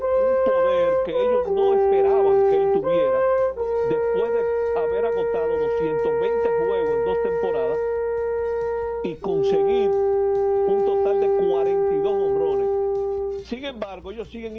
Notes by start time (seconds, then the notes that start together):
0.00 C5
1.11 B4
1.45 G4
2.82 C5
3.56 A#4
9.22 G4